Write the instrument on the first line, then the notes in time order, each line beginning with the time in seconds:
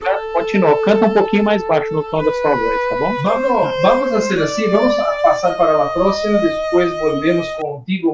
violin
0.01 A4
2.18 B4
3.27 C5
4.36 D5
5.44 D#5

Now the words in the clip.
Continua. Canta um pouquinho mais baixo no tom da sua voz, tá bom? Vamos, vamos hacer así, vamos a pasar para la próxima, después volvemos contigo,